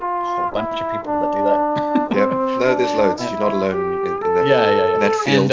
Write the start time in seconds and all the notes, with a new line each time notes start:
0.00 F4
0.54 E4
1.04 D4
2.14 C4
2.64 D4
3.17 E4
3.70 G4
4.21 A4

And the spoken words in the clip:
a whole bunch of people that do that. yeah, no, there's loads. And, You're not alone in, in that. Yeah, yeah, yeah. In that field.